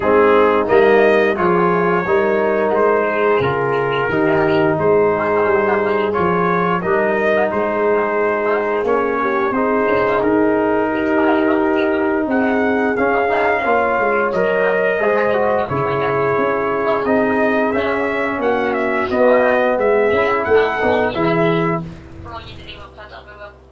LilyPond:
<<
  \new Staff \with { instrumentName = "trumpet" } { \time 4/4 \tempo 4 = 88 gis'4 dis''4 cis''2 | c''4 ais'2 c''4~ | c''4 cis''4 dis''4 c''4~ | c''4 cis''4 c''4 ais'4~ |
ais'2 fis''4 f''4~ | f''4 dis''2 cis''4~ | cis''4 dis''4 e''4 fis''8 e''8 | dis''4 e''4 fis''4 e''4 | }
  \new Staff \with { instrumentName = "horn" } { \time 4/4 dis'2 gis'4 ais'4~ | ais'8 gis'4. g'4 gis'4~ | gis'2 ais'4 gis'4~ | gis'4. g'8 gis'2 |
g'2 gis'2 | cis''2 c''4 gis'4~ | gis'2. fis'4~ | fis'4 gis'4 a'4 gis'4 | }
  \new Staff \with { instrumentName = "trombone" } { \time 4/4 c'4 ais4 f'4 dis'4~ | dis'4 f'4 dis'2~ | dis'4 f'4 dis'2~ | dis'4 cis'4 dis'2~ |
dis'2. cis'8 dis'8 | f'4 ais'4 gis'8 fis'8 e'4~ | e'4 dis'4 cis'2 | b4. e'4 dis'8 e'4 | }
  \new Staff \with { instrumentName = "tuba" } { \time 4/4 gis4 g4 f4 g4 | gis4 cis4 dis4 gis4 | g4 f4 g4 gis4~ | gis4 ais4 c'8 cis'8 dis'4~ |
dis'2 c'4 cis'4 | ais8 gis8 fis4 gis4 cis4 | cis'4 c'4 cis'4 ais4 | b4 gis8 cis'8 a8 b8 e4 | }
>>